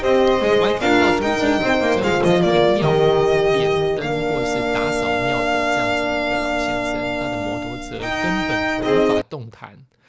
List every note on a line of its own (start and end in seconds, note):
0.00 0.41 C4
0.00 0.40 G4
0.00 0.80 C5
0.00 0.80 D#5
0.41 0.81 G#3
0.41 0.81 G#4
0.80 1.21 D4
0.80 1.21 F4
0.80 1.60 A#4
0.80 1.20 F5
1.21 2.01 D#4
1.21 1.40 D#4
1.21 2.01 G5
1.40 1.60 D4
1.61 1.80 C4
1.61 2.42 C5
1.80 2.00 A#3
2.02 2.22 G#3
2.02 2.80 F4
2.02 2.22 F5
2.23 2.43 F3
2.23 2.41 D#5
2.41 2.81 A#3
2.41 8.82 A#4
2.41 2.81 D5
2.80 4.01 D#3
2.80 4.00 G4
2.80 4.00 D#5
4.00 7.99 A#3
4.00 8.02 D4
4.00 8.00 F5
7.99 8.79 D#4
7.99 9.21 D#4
7.99 8.81 G5
8.82 9.21 C4
8.82 9.21 G#4
8.82 9.21 D#5